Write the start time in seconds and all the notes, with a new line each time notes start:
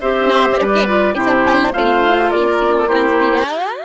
0.00 C4 G4 C5 E5
0.57 G3 B4 D5
0.87 F4
1.13 C3 E4 G4 C5
1.72 A3 F4 C5 F5
2.30 A#3 A#4 D5
2.77 A4
2.87 E4 G4 C5